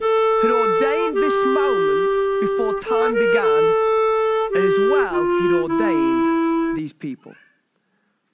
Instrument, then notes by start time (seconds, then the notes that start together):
clarinet
0.00 A4
1.13 G4
2.86 A4
3.12 A#4
3.41 A4
4.50 G4
5.10 F4
5.66 E4